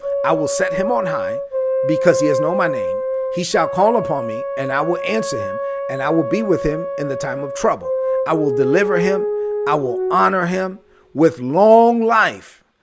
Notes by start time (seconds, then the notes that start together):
0.00 C#5
1.51 C5
3.51 C#5
7.81 C5
8.30 G#4
9.80 F#4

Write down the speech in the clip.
I will set him on high because he has known my name. He shall call upon me, and I will answer him, and I will be with him in the time of trouble. I will deliver him. I will honor him. With long life,